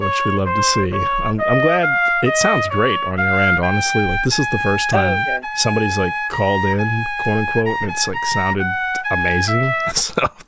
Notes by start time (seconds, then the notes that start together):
0.00 C#5
0.45 C5
0.91 C#5
1.38 D#5
1.81 F5
2.25 D#5
2.69 C#5
3.16 F5
3.62 G5
4.30 G#5
4.95 G5
5.42 G#5
6.32 A#5
6.77 G#5
7.65 A#5
7.88 G#5
8.12 A#5
8.58 F#5
9.03 G#5
9.47 E5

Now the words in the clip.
which we love to see. I'm I'm glad it sounds great on your end. Honestly, like this is the first Oh, time okay. somebody's like called in, quote unquote, and it's like sounded amazing. So